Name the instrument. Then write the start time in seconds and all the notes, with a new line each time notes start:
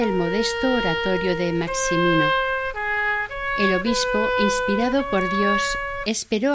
oboe
0.00 A#4
1.66 C5
2.74 G#4
3.29 C#5
3.84 B4
4.98 C#5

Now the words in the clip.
el modesto oratorio de Maximino. El obispo, inspirado por Dios, esperó